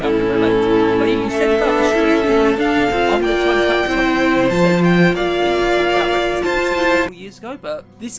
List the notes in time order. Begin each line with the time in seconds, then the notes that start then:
0.00 A2 C#4 E4 A4
1.26 A3 A4 E5
1.59 B3 D4
1.93 C#4 E4
2.23 A3 C#4
2.56 D4 F5
2.90 C4 F4
3.20 A#3 D5 G5
3.86 C4 E4 C5
4.49 F3 F4 A5
4.84 G5
5.13 A#3 D5 F5
6.42 F4 C5 A5
6.76 E4